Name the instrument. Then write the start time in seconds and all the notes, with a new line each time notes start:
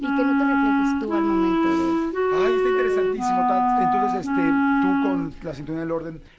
clarinet
0.00 C#4
1.07 E4
2.12 F#4
3.15 B3
4.22 C#4